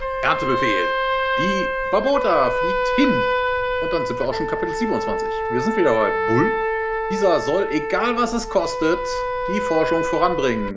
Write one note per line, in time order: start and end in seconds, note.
0.00 2.12 C5
2.12 4.27 B4
4.30 8.58 A4
8.58 10.71 B4